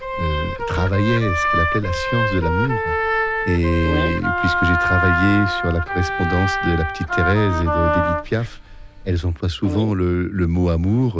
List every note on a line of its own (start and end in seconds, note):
0.00 0.59 C5
0.59 0.89 A#4
0.92 1.20 C5
1.20 1.80 D5
1.83 2.41 C5
2.41 2.68 A#4
2.68 3.58 A4
3.62 4.21 C5
4.21 5.86 F4
5.86 7.06 G4
7.08 7.34 F4
7.34 7.64 D#4
7.64 8.24 D4